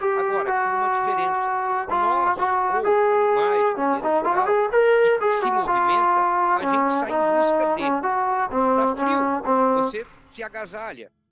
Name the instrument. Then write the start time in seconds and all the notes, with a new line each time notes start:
trombone
0.00 G4
0.46 F#4
1.89 F4
2.38 F#4
2.83 G#4
3.76 C#4
4.03 D#4
4.24 F4
4.35 F#4
4.45 G#4
4.72 A#4
5.20 G#4
5.41 F#4
5.67 F4
6.61 C#4
7.08 D#4
7.79 C#4
8.02 F#4
8.51 C4
8.96 C#4
9.45 C4